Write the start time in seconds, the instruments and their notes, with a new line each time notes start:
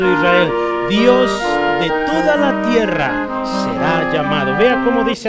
0.00 bassoon A#3, clarinet D4, oboe F4, flute A#4
0.23 clarinet D#4, flute C5
0.45 clarinet F4, oboe A#4, flute D5
0.93 bassoon G3, clarinet G4, flute D#5
1.39 bassoon D3, clarinet F4, flute F5
1.87 bassoon D#3, clarinet D#4, flute G5
2.11 bassoon F3
2.24 clarinet D4
2.33 bassoon G3, clarinet D#4, flute D#5
2.82 bassoon G#3, oboe G#4, flute C5
3.04 clarinet D4
3.27 clarinet C4, oboe D#4
3.50 bassoon G3
3.74 bassoon F3, oboe G#4, flute D5
4.21 bassoon G3, oboe G4
4.46 clarinet B3
4.68 bassoon C3, clarinet C4, flute C5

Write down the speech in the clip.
de Israel. Dios de toda la tierra será llamado. Vea cómo dice